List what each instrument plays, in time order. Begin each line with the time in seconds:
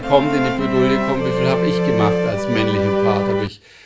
0.00 cello A3, viola C4, violin C5 F5
0.56 cello G3, violin E5
1.17 cello F3, viola A4, violin D5
2.30 cello G3, viola G4, violin B4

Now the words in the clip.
kommt, in die Bredouille kommt, wie viel habe ich gemacht als männlichen Part? Habe ich,